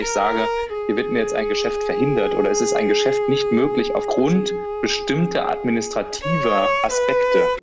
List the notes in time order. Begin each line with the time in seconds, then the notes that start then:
0.00 A#4
0.68 G#4
6.21 C#5
6.88 B4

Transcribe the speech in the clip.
ich sage, hier wird mir jetzt ein Geschäft verhindert oder es ist ein Geschäft nicht möglich aufgrund bestimmter administrativer Aspekte.